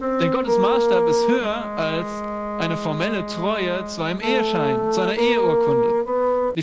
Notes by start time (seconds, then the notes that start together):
0.00 C4
0.45 A#3
1.41 G#3
4.20 A3
5.15 A#3
6.05 B3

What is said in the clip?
Denn Gottes Maßstab ist höher als eine formelle Treue zu einem Eheschein, zu einer Eheurkunde. Die